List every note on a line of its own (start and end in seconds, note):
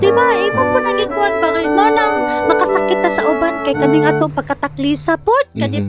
0.00 0.55 A#3
0.00 0.53 C#4
0.00 0.55 A#4
0.00 1.09 D5
0.56 1.05 B3
0.56 0.83 D4
0.56 0.85 F#4
0.83 1.09 G4
0.83 1.12 B4
1.05 1.58 C#4
1.05 1.61 E4
1.05 1.62 E5
1.12 2.16 A4
1.61 3.20 D4
1.61 1.92 D4
1.61 2.67 F#5
1.92 2.15 C#4
2.15 2.42 B3
2.15 3.22 B4
2.42 2.65 A3
2.65 3.18 G3
2.65 3.73 E5
3.18 3.71 A3
3.18 3.73 C#4
3.18 4.29 A4
3.73 4.26 D3
3.73 4.26 A3
3.73 4.26 F#5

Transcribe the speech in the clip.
di ba? Imo po nang ikuan ba kay mao nang makasakit ta sa uban kay kaning atong pagkataklisa pod, kani Mhm.